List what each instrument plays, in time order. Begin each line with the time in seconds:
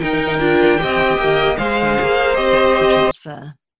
0.00 viola D#4, cello D#4, violin A#4 G5
0.39 cello D4, viola F4
0.78 cello C4, viola G4, violin D#5
1.17 cello A#3
1.57 cello G#3, viola G#4, violin C5 F5
2.00 cello A#3
2.35 cello C4, viola G4, violin D#5